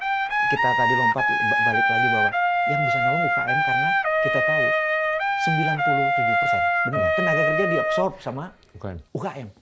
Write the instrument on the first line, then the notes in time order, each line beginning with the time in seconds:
trumpet
0.00 G5
0.29 G#5
0.56 A#5
1.17 G#5
1.73 G5
2.32 F5
3.47 G5
4.04 D#5
5.19 G5
5.77 F5
6.92 D#5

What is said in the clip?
kita tadi lompat ba- balik lagi bahwa yang bisa nolong UKM karena kita tahu 97 persen, benar nggak? Tenaga kerja diabsorb sama UKM. UKM.